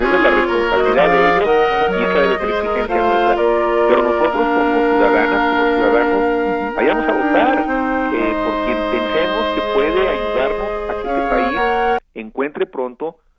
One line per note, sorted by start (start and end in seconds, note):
0.00 0.23 C#4
0.00 0.71 F4
0.00 0.47 G#4
0.00 0.74 C#5
0.23 0.47 C4
0.47 0.97 A#3
0.47 0.83 A#4
0.71 0.95 F#4
0.71 0.95 D#5
0.84 0.95 C5
0.95 1.44 F3
0.95 1.44 G#4
0.95 1.42 D5
0.95 1.43 F5
1.42 1.68 D#3
1.42 2.39 A#4
1.42 1.90 D#5
1.42 1.91 F#5
1.69 1.79 C#3
1.79 1.87 D#3
1.87 2.35 F#3
1.87 2.39 C#5
1.87 2.87 D#5
2.39 2.87 G#3
2.39 2.87 G#4
2.39 2.63 C5
2.64 2.88 A#4
2.87 3.35 A3
2.87 4.31 F4
2.87 3.36 C5
2.87 3.36 F5
3.36 6.73 A#3
3.36 7.68 A#4
3.36 4.32 D5
4.31 6.71 D4
4.31 6.72 F5
6.73 7.18 D#4
6.73 9.62 D#4
6.73 8.14 G5
7.18 7.66 D4
7.66 8.14 C4
7.66 11.04 C5
8.14 11.03 G#3
8.14 11.03 D#5
9.62 11.52 G#4
11.03 11.27 C#4
11.03 11.98 C#5
11.03 11.51 F5
11.27 11.51 C4
11.52 11.98 A#3
11.52 11.98 A#4
11.52 11.98 F#5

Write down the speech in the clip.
Esa es la responsabilidad de ellos y esa debe ser exigencia nuestra. Pero nosotros como ciudadanas, como ciudadanos, vayamos a votar eh, por quien pensemos que puede ayudarnos a que este país encuentre pronto